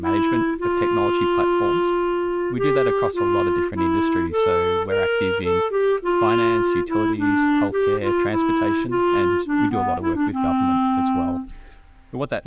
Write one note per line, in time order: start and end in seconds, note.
0.00 0.57 E4
0.58 2.56 F4
2.56 3.13 G4
3.13 3.70 F4
3.74 4.30 E4
4.30 4.87 A4
4.88 5.43 A#4
5.43 5.70 A4
5.70 5.99 G4
6.02 6.87 F4
6.87 7.15 E4
7.16 7.70 D4
7.70 7.99 G4
8.02 8.29 F4
8.29 8.86 E4
8.88 9.45 F4
9.45 9.70 D4
9.70 9.98 B3
10.00 10.15 E4
10.15 10.29 D4
10.31 11.46 C4